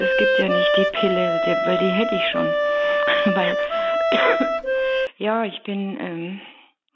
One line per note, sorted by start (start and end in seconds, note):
0.00 0.45 C5
0.46 0.93 D5
0.93 2.32 E5
2.32 3.68 D5
3.68 4.61 E5
4.63 5.07 C5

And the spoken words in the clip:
Es gibt ja nicht die Pille, weil die hätte ich schon. weil ja, ich bin ähm,